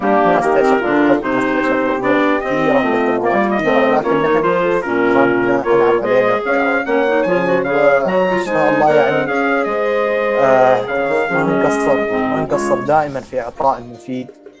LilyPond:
<<
  \new Staff \with { instrumentName = "trumpet" } { \time 4/4 \tempo 4 = 149 g'4 ais'2 c''4~ | c''4 d''4 dis''2 | d''8. dis''4~ dis''16 cis''4 c''4 | ais'2 cis''4 dis''4 |
f''4 fis''4 gis''4 f''4 | ais''4 gis''4 fis''4 f''4 | dis''2. f''4~ | f''8 dis''2~ dis''8 cis''4 | }
  \new Staff \with { instrumentName = "horn" } { \time 4/4 d'4 g'4 f'4 g'4~ | g'2. f'4~ | f'4 c''4 f'8 ais'4 a'8 | f'2 ais'4 c''4 |
cis''8 c''8 cis''4. c''8 cis''4~ | cis''4 c''4 cis''8 dis''8 cis''4 | c''2. cis''4 | gis'2~ gis'8 fis'8 f'4 | }
  \new Staff \with { instrumentName = "clarinet" } { \time 4/4 ais4. c'8 d'4 dis'4~ | dis'4 d'4 c'2 | ais4 c'4 cis'8 dis'8 f'4 | cis'2 f'4 gis'4~ |
gis'4 cis'8 dis'8 f'8 fis'8 gis'4 | fis'8 f'8 dis'4 ais'4 gis'4~ | gis'1 | cis'2 c'4 gis4 | }
  \new Staff \with { instrumentName = "bassoon" } { \time 4/4 g8 f8 dis4 d4 c4 | c'4 b4 c'4 a4 | ais16 g8. a4 ais4 f4 | ais,2 ais4 gis4 |
cis'4 ais4 f4 cis4 | fis4 gis4 ais8 c'8 cis'4 | gis2. cis8 dis8 | f8 fis8 gis4 gis,4 cis4 | }
>>